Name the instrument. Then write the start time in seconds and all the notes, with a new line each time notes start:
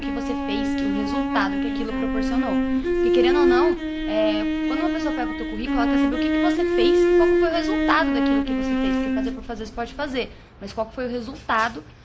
viola
0.00 C#4
1.89 C4
2.83 F4
3.76 D#4
5.65 C#4
6.12 D#4
6.56 F4
7.51 D#4
7.99 C#4
8.45 C4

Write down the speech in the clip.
que você fez e o resultado que aquilo Exato. proporcionou. Porque querendo ou não, é, quando uma pessoa pega o teu currículo, ela quer saber o que, que você fez e qual foi o resultado daquilo que você fez. Porque fazer por fazer você pode fazer, mas qual foi o resultado